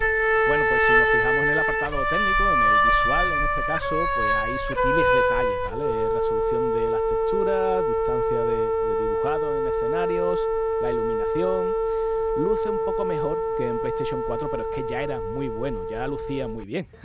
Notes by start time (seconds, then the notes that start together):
0.00 A4
1.90 D5
3.81 C#5
4.75 B4
5.70 A4